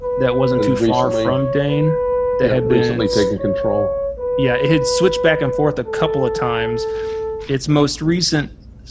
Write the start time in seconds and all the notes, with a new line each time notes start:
0.00 B4
0.86 C#5
1.68 B4
2.53 A4
2.95 B4
3.37 C#5
4.17 B4
5.84 A4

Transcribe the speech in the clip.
that wasn't too It was far from Dane. That Yeah, had been recently taken control. yeah, it had switched back and forth a couple of times. Its most recent